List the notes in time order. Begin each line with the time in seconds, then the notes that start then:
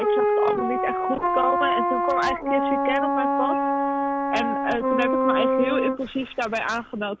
0.00 G#4
0.57 F#4
1.21 F4
2.41 C#4
4.78 C4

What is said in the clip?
Ik zag het allemaal niet echt goed komen. En toen kwam eigenlijk Yes We Can op mijn pad. En eh, toen heb ik me eigenlijk heel impulsief daarbij aangemeld.